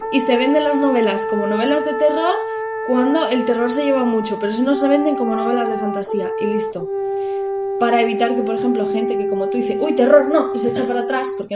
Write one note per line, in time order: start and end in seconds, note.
0.00 4.70 A4
4.70 6.05 G4
6.07 6.74 A4
6.78 11.48 G4